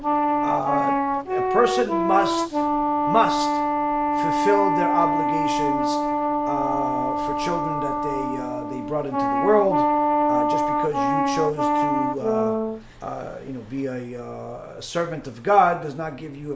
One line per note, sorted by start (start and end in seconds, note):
0.00 0.60 D4
0.60 1.23 C#4
1.25 1.84 F#4
1.84 2.47 E4
2.48 9.04 D4
9.08 9.67 C#4
9.67 10.88 D4
10.88 11.51 C#4
11.53 12.16 D4
12.17 12.79 A3